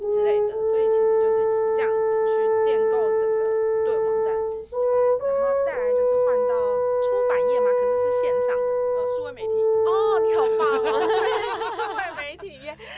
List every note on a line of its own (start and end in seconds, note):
0.00 0.51 G#4
0.51 4.68 A4
4.72 5.19 B4
5.19 5.72 C#5
5.72 9.38 B4
9.38 11.47 A4